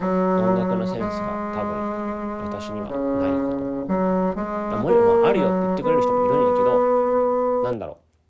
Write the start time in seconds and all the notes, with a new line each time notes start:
0.00 F#3
0.99 G#3
2.88 C#3
3.88 F#3
4.35 G#3
4.87 A#3
5.34 F#3
5.81 B3